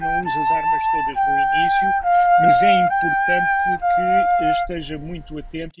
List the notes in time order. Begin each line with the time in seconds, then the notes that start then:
0.00 G5
0.24 A5
1.14 G5
2.03 F5
2.89 G5
3.80 F5